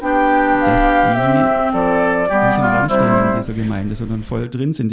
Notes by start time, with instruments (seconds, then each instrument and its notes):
0.00 bassoon B3, clarinet D4, oboe G4, flute G5
0.60 flute F5
1.13 clarinet C4, bassoon C4, flute E5
1.72 bassoon F3, oboe A4, flute D5
2.28 bassoon G3, clarinet B3, oboe G4
2.61 oboe F4
2.86 bassoon C3, clarinet G3, oboe E4, flute C5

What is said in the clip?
dass die nicht am Rand stehen in dieser Gemeinde, sondern voll drin sind.